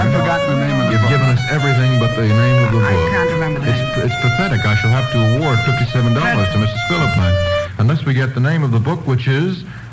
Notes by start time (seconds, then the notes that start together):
0.00 C#5
0.68 D#5
0.90 E5
1.37 F#5
1.58 F5
1.79 D#5
2.27 C#5
2.70 B4
3.62 D#5
4.07 F5
4.54 F#5
4.95 D#5
5.41 F5
5.87 D#5
6.74 F5
7.21 D5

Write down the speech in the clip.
I've forgotten the name of the book. You've given us everything but the name of the I book. I can't remember the it's, name. It's pathetic. I shall have to award $57 to Mrs. Philippi unless we get the name of the book, which is